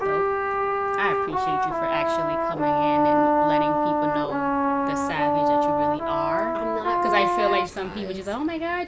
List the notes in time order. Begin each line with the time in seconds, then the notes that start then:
0.00 G4
1.31 F#4
1.70 E4
2.56 D4
4.31 C#4
5.15 D4
5.98 E4
6.83 F4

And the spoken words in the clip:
dope. I appreciate you for actually coming in and letting people know the savage that you really are. I'm not Because really I feel like some people just like, oh my god,